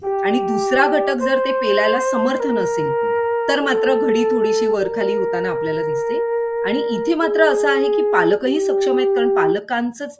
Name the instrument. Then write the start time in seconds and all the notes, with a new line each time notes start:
horn
0.02 G4
1.19 C5
2.39 A#4
3.60 A4
4.81 A#4
7.19 G#4
8.43 G4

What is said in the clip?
आणि दुसरा घटक जर ते पेलायला समर्थ नसेल तर मात्र घडी थोडीशी वरखाली होताना आपल्याला दिसते. आणि इथे मात्र असं आहे की पालकही सक्षम आहेत कारण पालकांचंच